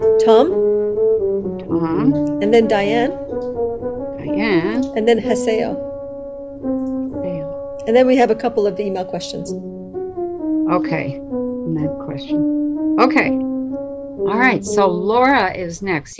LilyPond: \new Staff \with { instrumentName = "tuba" } { \time 4/4 \tempo 4 = 127 a4 gis4 a8 g8 fis8 e8 | d8 d'4 cis'8 d'8 cis'8 b8 ais8 | b8 cis'8 d'8 e'8 cis'4 b4 | cis'2 c'4 cis'4~ |
cis'1 | fis4 fis'8 f'8 dis'4 cis'4 | b4 cis'4 d'4 dis'4 | c'4 cis'4 g4 gis4 | }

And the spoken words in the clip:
Tom. Tom. And then Diane. Diane. And then Haseo. Haseo. And then we have a couple of email questions. Okay. And that question. Okay. All right. So Laura is next.